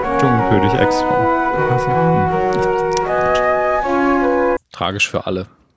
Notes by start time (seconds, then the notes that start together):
0.00 A#3 C#4 C#5 F#5
0.38 F#3 A#4
0.78 B3 D#4 B4
1.16 E4
1.51 D#3 F#4
1.92 E3
2.30 F#3 A#4
3.06 B3 D#5 G#5
3.81 C#4 F4 C#5
4.21 B4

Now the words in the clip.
Äh, Dschungelkönig Ex-Frau. Also, gut. Tragisch für alle.